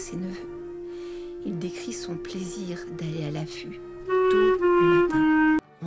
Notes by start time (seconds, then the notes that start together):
0.00 F4
4.05 F#4
4.58 F4
5.08 D#4